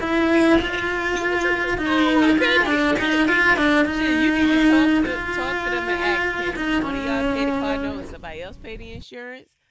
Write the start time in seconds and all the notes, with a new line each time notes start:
0.00 E4
0.60 F4
1.77 D#4
2.38 F4
2.65 D4
2.99 D#4
3.27 F4
3.56 D4
3.85 D#4
5.05 F4
6.55 D#4
6.82 C#4